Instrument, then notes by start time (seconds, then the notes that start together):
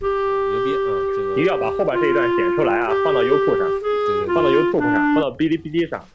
clarinet
0.01 G4
1.91 F4
2.86 G4
3.81 G#4
4.26 F4
4.76 D4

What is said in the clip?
牛逼啊！这个一定要把后边这一段剪出来啊，放到优酷上，对对，对放到 YouTube 上，放到哔哩哔哩上。